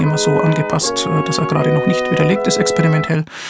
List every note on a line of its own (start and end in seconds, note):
0.00 0.80 G#3
0.00 0.80 D#4
0.00 0.77 G#4
0.00 0.78 B4
0.80 1.56 A#3
0.80 1.57 C#4
0.80 2.34 F#4
0.80 1.55 C#5
1.55 2.33 B3
1.55 3.08 B3
1.55 2.32 D#5
2.33 3.08 G#3
2.33 3.08 G#4
2.33 3.08 E5